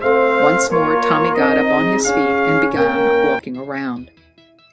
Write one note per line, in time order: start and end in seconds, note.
0.00 0.69 A3
0.00 0.69 C4
0.00 0.67 C5
0.00 0.69 F5
0.67 1.36 A#3
0.67 1.38 F4
0.67 1.70 A#4
0.67 1.34 C#5
1.34 2.04 C4
1.34 2.05 D#4
1.34 2.02 D#5
1.71 2.72 G#4
2.03 3.39 C#4
2.03 2.73 C#4
2.03 2.71 F5
2.72 3.39 A#3
2.72 3.39 A#4
2.72 3.39 G5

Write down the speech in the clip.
Once more, Tommy got up on his feet and began walking around.